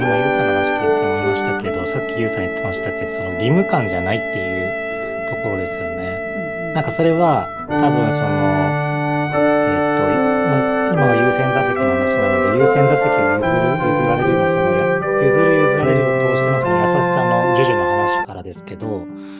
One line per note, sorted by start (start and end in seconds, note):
0.00 0.80 B3
0.00 1.63 D4
0.00 0.79 G4
0.00 0.79 G5
0.79 1.20 A3
0.79 9.31 A4
0.79 1.60 F#5
1.20 1.61 G3
1.61 7.69 A3
1.61 7.68 C#4
1.61 7.70 E5
7.68 9.31 D3
7.68 9.30 D4
7.68 10.94 F#5
9.31 10.12 D4
9.31 10.94 A4
9.31 11.74 D5
10.12 10.93 C4
10.95 11.78 B3
10.95 12.57 G4
10.95 11.75 G5
11.75 12.15 C4
11.75 13.80 C5
11.75 12.56 E5
12.15 12.55 B3
12.57 13.38 A3
12.57 12.98 C4
12.57 13.40 F5
12.98 13.39 D4
13.40 13.80 E3
13.40 13.79 E4
13.40 15.01 G5
13.79 14.20 D3
13.79 14.19 F4
13.79 14.20 B4
14.19 14.61 E3
14.19 16.61 G4
14.19 15.03 C5
14.61 15.00 F3
15.00 15.81 G3
15.00 15.82 B4
15.00 15.82 D5
15.81 16.62 C3
15.81 18.25 C5
15.81 16.63 E5
16.61 17.42 F3
16.61 18.23 F4
16.61 18.25 A5
17.42 18.23 F4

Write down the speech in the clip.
今、ゆうさんの話聞いてて思いましたけど、さっきゆうさん言ってましたけど、その義務感じゃないっていうところですよね。うんうんなんかそれは、多分その、えっと、まあ、今は優先座席の話なので、優先座席を譲る、譲られるの、そのや、譲る譲られるを通してのその優しさの授受の話からですけど、